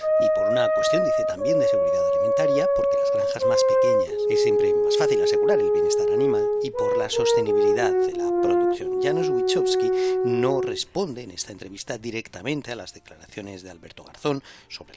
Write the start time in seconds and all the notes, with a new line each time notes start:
0.00 D#5
1.37 C#5
3.39 C5
4.07 G#4
6.73 B4
7.12 A#4
7.45 G#4
7.77 F#4
8.11 F4
8.79 F#4